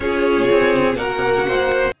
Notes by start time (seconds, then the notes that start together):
0.00 C#4 F4 G#4 C#5
0.51 C4
0.95 A#3 F#4 A#4 F#5
1.47 C5